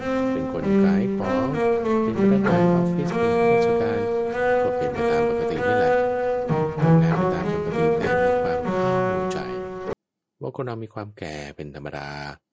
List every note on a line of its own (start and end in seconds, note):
0.00 0.62 C4
0.62 1.23 G3
1.24 1.53 C4
1.53 1.84 A#3
1.84 2.15 A3
2.15 2.46 G3
2.49 3.11 F3
3.11 4.33 A#3
4.33 4.95 B3
4.95 5.57 A#3
5.57 6.50 B3
6.50 6.81 D#3
6.81 7.12 E3
7.15 7.43 F#3
7.43 7.72 G#3
7.72 8.03 A#3
8.05 8.65 B3
8.65 9.89 F#3